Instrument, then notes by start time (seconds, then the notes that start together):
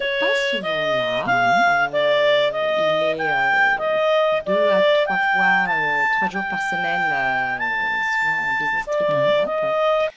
clarinet
0.00 C#5
0.62 D#5
1.25 F5
1.92 D5
2.52 D#5
3.18 G5
3.78 D#5
4.45 D5
5.06 G5
5.66 A5
6.33 G5
7.58 A5
8.86 D5
9.46 D#5